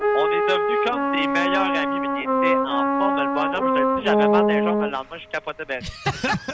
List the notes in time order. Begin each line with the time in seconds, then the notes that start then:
0.00 G#4
0.90 C#4
2.24 C4
2.67 C#4
3.58 C4
4.02 G#3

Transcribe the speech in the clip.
On est devenus comme des meilleurs amis, mais il était en forme, le bonhomme. Je te le dis, j'avais mal d'un jour, mais le lendemain, je capotais bien.